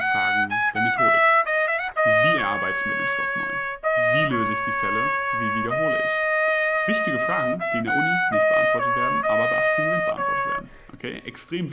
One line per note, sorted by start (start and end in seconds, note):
0.00 0.47 F#5
0.49 0.73 G#5
0.74 0.97 F#5
0.97 1.45 E5
1.45 1.68 D#5
1.68 1.78 E5
1.78 1.90 F#5
1.96 2.38 D#5
2.38 3.79 C#5
3.83 4.30 D#5
4.31 5.69 C#5
5.69 7.58 D#5
7.59 7.83 E5
7.86 8.31 F#5
8.31 8.78 D#5
8.79 9.23 C#5
9.23 10.17 D#5
10.17 10.64 C#5